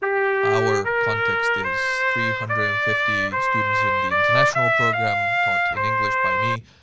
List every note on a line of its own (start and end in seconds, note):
0.02 0.84 G4
0.84 1.64 A#4
1.64 2.46 C5
2.48 3.31 D5
3.31 4.10 C5
4.10 4.51 D5
4.54 4.93 E5
4.93 5.75 F5
5.76 6.56 C5